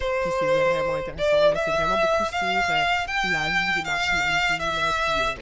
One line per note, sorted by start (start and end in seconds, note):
0.00 1.14 C5
1.17 1.55 D5
1.55 2.31 E5
2.31 3.07 F5
3.07 3.84 G5
3.84 4.59 F5
4.59 5.36 E5